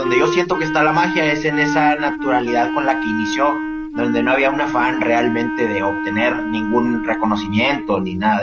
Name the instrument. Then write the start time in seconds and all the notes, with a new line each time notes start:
clarinet
0.00 F4
0.50 D#4
1.47 D4
1.94 D#4
2.17 D4
2.44 D#4
3.90 D4
4.38 D#4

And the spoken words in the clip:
donde yo siento que está la magia es en esa naturalidad con la que inició, donde no había un afán realmente de obtener ningún reconocimiento ni nada